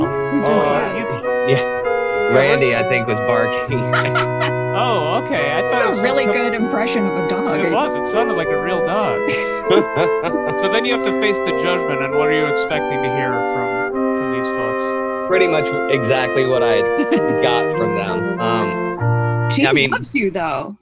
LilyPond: <<
  \new Staff \with { instrumentName = "trumpet" } { \time 4/4 \tempo 4 = 98 cis''2 dis''4 f''4 | fis''4 dis''4 b'2~ | b'8. dis''4 f''4 fis''4~ fis''16~ | fis''8. d''2 e''4 c''16~ |
c''8. d''4 e''2 f''16~ | f''8. g''4 f''4 dis''4~ dis''16~ | dis''4 f''4 dis''4 d''4 | dis''4 c''8 ais'8 c''4 ais'4 | }
  \new Staff \with { instrumentName = "horn" } { \time 4/4 gis'4. ais'8 b'2 | cis''4 b'4 fis'2~ | fis'8. b'2 ais'4~ ais'16~ | ais'8. fis'4 b'2 a'16~ |
a'8. g'2. a'16~ | a'8. g'2.~ g'16~ | g'4 f'2. | g'4 f'2. | }
  \new Staff \with { instrumentName = "trombone" } { \time 4/4 e'2 fis'4 gis'4 | fis'2 dis'2~ | dis'8. fis'4 gis'4 cis'4~ cis'16~ | cis'8. d'8 cis'8 b4 e'4~ e'16~ |
e'8. d'4 c'2~ c'16~ | c'8. d'2 c'4~ c'16~ | c'2. ais4~ | ais4. a16 g16 a4 d'4 | }
  \new Staff \with { instrumentName = "tuba" } { \time 4/4 cis4 cis'4 b4 ais8 gis8 | ais8 fis8 b4 b,2~ | b,8. b8 ais8 gis4 fis4~ fis16~ | fis8. b8 a8 g8 fis8 gis4 a16~ |
a8. b4 c'4 ais4 a16~ | a8. b2 c'4~ c'16~ | c'4 a2 ais4 | dis4 f2 ais,4 | }
>>